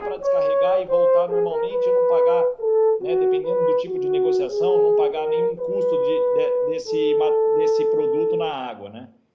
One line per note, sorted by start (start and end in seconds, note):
0.00 0.20 G#4
0.21 0.86 C#5
0.88 1.28 C5
1.28 1.50 G#4
1.51 1.70 A#4
1.70 2.56 B4
2.59 3.00 A4
3.00 3.43 F#4
3.43 3.86 B4
3.86 4.48 F#4
4.48 5.13 G#4
5.13 5.56 A#4
5.57 6.85 B4
6.85 8.55 A4